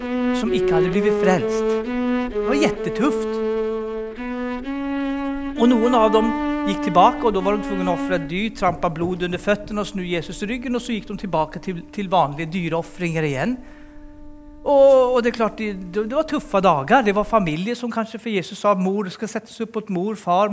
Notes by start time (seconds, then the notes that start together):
0.00 B3
0.45 F#3
0.91 G#3
1.38 A3
1.84 B3
2.31 G#3
2.77 A3
4.17 B3
4.63 C#4
5.55 D4
7.38 C#4
8.31 D4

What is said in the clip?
som ikke hadde blitt frelst. Det var jättetufft. Og noen av dem gikk tilbake, og da var de tvungna å ofre et dyr, trampa blod under føttene og snu Jesus ryggen og så gikk de tilbake til, til vanlige dyreofringer igjen. Og, og, det er klart, det, det, var tuffa dager. Det var familjer som kanskje for Jesus sa mor skal settes opp mot mor, far